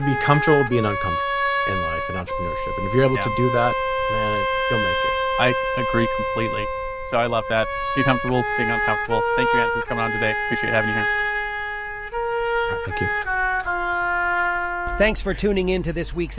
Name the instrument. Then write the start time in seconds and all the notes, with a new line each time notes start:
oboe
0.00 G#4
0.70 C#5
2.27 C5
7.55 C#5
8.33 G#4
9.08 A#4
9.86 G#4
12.12 A#4
12.89 G#4
13.25 F#4
13.64 F4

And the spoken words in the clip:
be comfortable being uncomfortable in life and entrepreneurship. And if you're able Yeah. to do that, man, it, you'll make it. I agree completely. So I love that. Get comfortable being uncomfortable. Thank you, Andrew, for coming on today. Appreciate having you here. All right, thank you. Thanks for tuning in to this week's